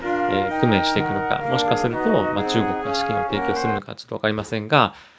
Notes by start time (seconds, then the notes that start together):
0.00 D4 F4 A#4 F5
0.47 D#4 G5
0.95 D#3 F#5
1.40 A#3 D4 F5
1.66 G#4
1.89 B3 D#4 F#4 D#5
2.37 C4 G#4 F#5
2.83 C#4 F5
3.33 A#3 A#4 F#5
3.55 C5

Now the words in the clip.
えー、工面していくのかもしかすると、まあ、中国が資金を提供するのかちょっと分かりませんが